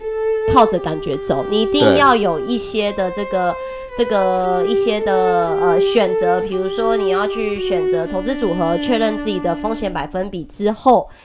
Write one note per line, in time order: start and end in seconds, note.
0.00 0.76 A4
0.76 2.85 G4
2.85 3.88 C5
3.88 4.40 B4
4.43 4.95 G4
4.97 5.46 A4
5.46 5.97 G4
5.97 6.49 A4
6.51 7.55 G4
7.55 8.05 F#4
8.05 10.13 D4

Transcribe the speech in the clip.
靠着感觉走，你一定要有一些的这个。这个一些的呃选择，比如说你要去选择投资组合，确认自己的风险百分比之后，